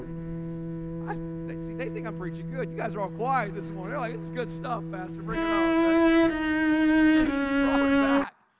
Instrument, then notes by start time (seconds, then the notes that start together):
cello
0.00 E3
5.34 E4
6.29 D#4
7.26 C#4